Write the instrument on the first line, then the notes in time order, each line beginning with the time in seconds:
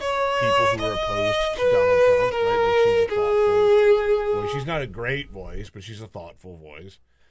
violin
0.00 C#5
0.79 D#5
1.57 B4
2.31 A#4
3.09 G#4